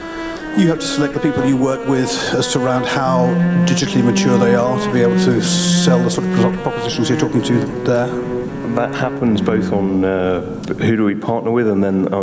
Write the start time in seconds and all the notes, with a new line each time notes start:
0.00 E4
0.39 D#4
0.76 C#4
1.14 B3
1.51 A#3
2.27 B3
3.05 F3
3.82 G3
4.59 G#3
4.94 F#3
5.37 F3
6.15 F#3
6.54 A#3
6.91 D#3
7.29 C#3
7.70 B2
8.47 C#3
9.23 F#2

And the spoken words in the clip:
you have to select the people you work with as to around how digitally mature they are to be able to sell the sort of propositions you're talking to there? That happens both on uh, who do we partner with and then